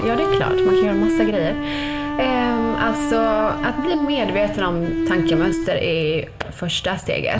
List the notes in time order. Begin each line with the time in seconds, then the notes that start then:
0.00 G4
0.44 F#4
0.89 E4
1.32 D4
4.81 E4